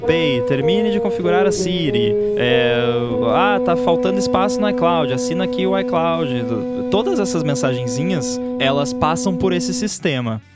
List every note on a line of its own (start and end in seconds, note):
0.02 0.60 B3
0.60 1.22 A#3
1.22 1.53 G#3
1.57 1.86 F#3
1.86 2.46 G#3
2.46 3.08 A#3
3.08 9.89 B3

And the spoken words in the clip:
Pay, termine de configurar a Siri, é, ah, tá faltando espaço no iCloud, assina aqui o iCloud. Todas essas mensagenzinhas, elas passam por esse sistema.